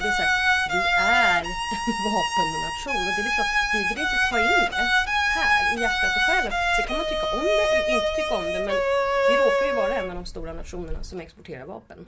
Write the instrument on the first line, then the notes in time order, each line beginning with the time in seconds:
violin
0.00 F#5
0.69 F5
1.44 A#5
2.87 G#5
3.96 F#5
4.32 F5
4.71 F#5
5.06 G#5
5.76 F#5
6.50 F5
6.88 D#5
8.69 C#5